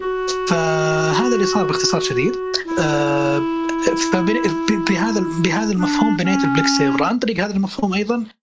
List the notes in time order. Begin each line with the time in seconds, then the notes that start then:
0.00 F#4
2.64 E4
5.75 D4
6.20 C#4